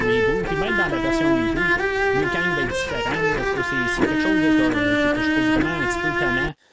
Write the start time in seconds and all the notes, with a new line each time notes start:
0.00 A4
0.46 G4
0.67 F4
0.90 E4
1.56 F4
1.79 G4
2.23 F4
2.70 C5
2.89 A#4
3.14 A4
3.38 G4
3.56 F4
4.05 D#4
4.72 D4
5.15 D#4
5.61 F4